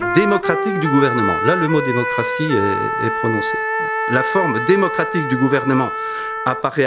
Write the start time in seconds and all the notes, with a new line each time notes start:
0.00 F4
0.42 G4
0.84 A4
1.67 B4
2.49 A4